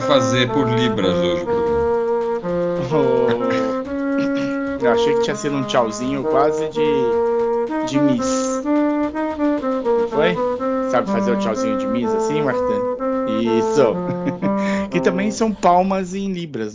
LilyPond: \new Staff \with { instrumentName = "bassoon" } { \time 4/4 \tempo 4 = 125 c'4 a4 f4 ais4~ | ais4 f4 ais4 c'4 | cis'2 ais4 gis4~ | gis4 dis4 ais2 |
dis'8 d'8 c'4 d'4 dis'8 d'8 | c'8 ais8 a8 b8 c'4 g4 | c'4 a4 b4 c'4 | a4 f4 g4 c4 | }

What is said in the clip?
fazer por Libras hoje o programa. Oh... Eu achei que tinha sido um tchauzinho quase de, de Miss. Não foi? Sabe fazer o tchauzinho de Miss assim, Martin? Isso. que também são palmas em libras,